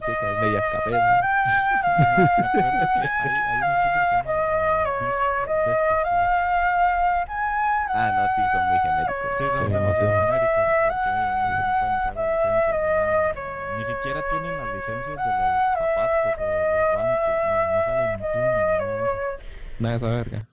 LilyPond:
\new Staff \with { instrumentName = "flute" } { \time 4/4 \tempo 4 = 99 dis''4. f''8 g''4 f''4 | fis''4 gis''4 f''4 dis''4 | cis''4 dis''4 f''2 | gis''4 fis''2 cis''4 |
dis''4 e''4 fis''2 | e''4 dis''4 cis''2~ | cis''4 fis''4 e''4 dis''4 | e''2 dis''4 cis''4 | }